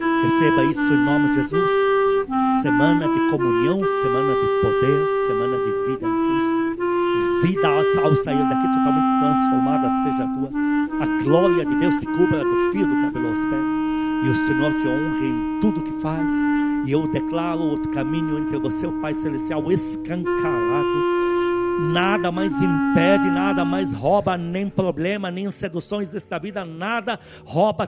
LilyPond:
\new Staff \with { instrumentName = "clarinet" } { \time 4/4 \tempo 4 = 80 e'4 d'4 g'4 c'8 d'8 | e'8 f'8 g'2. | e'4 f'4 g'4 c'4~ | c'2 d'8 dis'8 f'8 d'8 |
dis'8 f'8 d'8 dis'2~ dis'8~ | dis'4. d'4 dis'4.~ | dis'2. f'4~ | f'4.~ f'16 dis'16 cis'2 | }